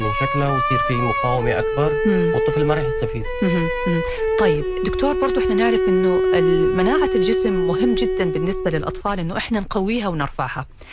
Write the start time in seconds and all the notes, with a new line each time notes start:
0.00 C#5
0.47 D5
0.92 C#5
1.39 A4
3.24 B4
4.16 A4
4.59 F#4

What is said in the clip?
من شكلها ويصير في مقاومة أكبر. والطفل ما راح يستفيد. طيب دكتور برضو إحنا نعرف إنه مناعة الجسم مهم جدا بالنسبة للأطفال إنه إحنا نقويها ونرفعها